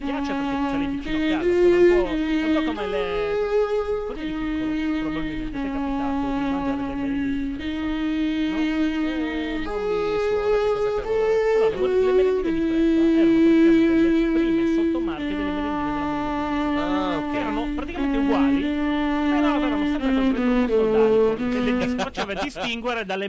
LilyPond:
\new Staff \with { instrumentName = "viola" } { \time 4/4 \tempo 4 = 87 cis'4. dis'8 f'4 dis'4 | gis'2 dis'2 | cis'2. dis'4~ | dis'2 gis'2 |
a'4 fis'4 e'2~ | e'2 d'2~ | d'2 cis'4 d'4~ | d'4 c'8 b8 a4 b4 | }